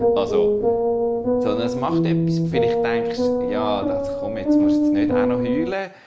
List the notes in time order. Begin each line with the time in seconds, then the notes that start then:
0.00 A#3
0.28 G#3
0.62 A#3
1.24 B3
1.88 E3
2.54 A#3
3.17 B3
3.82 C#4
4.45 D4
5.09 B3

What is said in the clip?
Also, sondern es macht etwas. Vielleicht denkst du, ja, also komm, jetzt musst du jetzt nicht auch noch heulen.